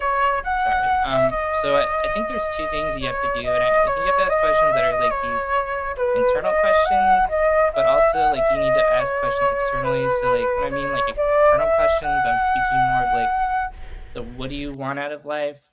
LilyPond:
\new Staff \with { instrumentName = "flute" } { \time 4/4 \tempo 4 = 140 cis''4 fis''4. e''8 dis''4~ | dis''2. cis''4 | dis''4 cis''4 dis''4 e''8 dis''8 | cis''2 b'4 dis''4 |
fis''4 dis''4 e''4 fis''8 e''8 | dis''4 cis''2 b'4~ | b'4 cis''4 d''4 e''4 | fis''1 | }